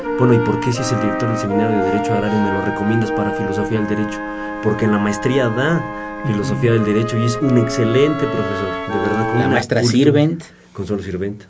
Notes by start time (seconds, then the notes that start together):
0.00 A#3 D4 A#4
0.72 C4 D#4 G4 D#5
1.48 A#3 D4 A#4 F5
2.22 D#4 G5
2.97 D#3
3.70 G#3 C5 G#5
6.66 G#4 D#5
7.40 C#4 C#5 E5
8.15 A4
8.87 A3 E4 G5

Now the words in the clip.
Bueno, ¿y por qué si es el director del Seminario de Derecho Agrario me lo recomiendas para filosofía del derecho? Porque en la maestría da filosofía del derecho y es un excelente profesor, de verdad. Con La una maestra cultura- Sirvent, Consuelo Sirvent.